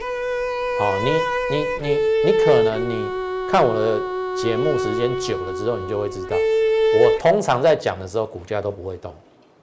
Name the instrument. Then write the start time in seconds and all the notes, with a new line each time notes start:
violin
0.00 B4
1.82 A4
2.73 F#4
6.30 A4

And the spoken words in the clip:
好，你你你你可能你看我的。节目时间久了之后，你就会知道，我通常在讲的时候，股价都不会动。